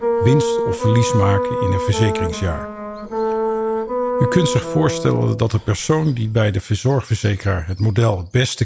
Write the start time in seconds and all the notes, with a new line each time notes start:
0.00 A#3
0.78 B3
1.91 A3
2.30 G#3
3.10 A3
3.86 B3
4.60 E3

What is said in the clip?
winst of verlies maken in een verzekeringsjaar. U kunt zich voorstellen dat de persoon die bij de verzorgverzekeraar het model het beste